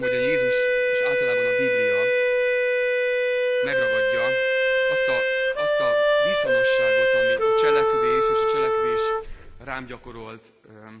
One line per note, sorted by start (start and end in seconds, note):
0.00 3.69 B4
3.69 5.54 C5
5.55 6.46 D5
6.46 7.38 C5
7.38 9.23 A4